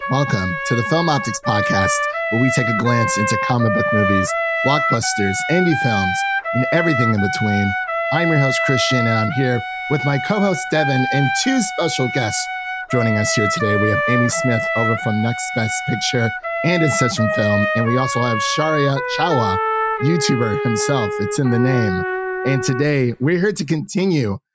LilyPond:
\new Staff \with { instrumentName = "trumpet" } { \time 4/4 \tempo 4 = 84 cis''2 d''4 e''4 | c''4 d''4 e''4 fis''4 | g''4 e''4 fis''4 e''4~ | e''4 fis''2 g''4 |
fis''2 e''4 d''4 | e''4 fis''2 e''4 | dis''4 cis''4. b'8 a'4 | gis'2 fis'2 | }